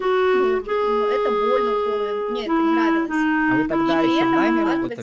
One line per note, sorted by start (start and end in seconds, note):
0.00 0.61 F#4
0.65 2.46 G#4
2.46 3.07 E4
3.07 3.68 D#4
3.68 4.89 E4